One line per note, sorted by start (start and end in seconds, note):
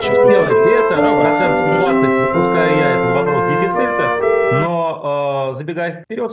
0.00 0.47 G#3
0.00 0.47 B3
0.00 0.47 B4
0.00 0.24 E5
0.26 0.49 D5
0.47 0.94 A3
0.47 0.93 E4
0.47 1.41 A4
0.47 0.96 C5
0.93 1.86 D4
0.93 1.41 D4
0.93 1.88 F5
1.41 1.85 B3
1.41 2.32 G4
1.85 2.31 C4
1.85 3.26 C4
1.85 2.33 E5
2.32 3.72 F3
2.32 3.72 A4
2.32 3.25 F5
3.25 4.18 F4
3.25 3.72 C5
3.72 4.20 A#3
3.72 4.65 A#4
3.72 4.21 D5
4.18 4.43 A3
4.18 4.65 G4
4.18 4.66 E5
4.43 4.66 G3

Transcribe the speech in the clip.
Сейчас делайте это, давайте, процентов 20, допускаю я, это вопрос дефицита, но, э, забегая вперед,